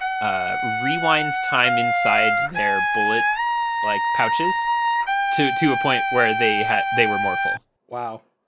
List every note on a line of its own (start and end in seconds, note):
0.00 1.63 F#5
1.63 2.48 F5
2.54 3.36 G#5
3.36 5.05 A#5
5.06 7.57 G5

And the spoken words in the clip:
uh rewinds time inside their bullet like pouches to to a point where they had they were more full Wow.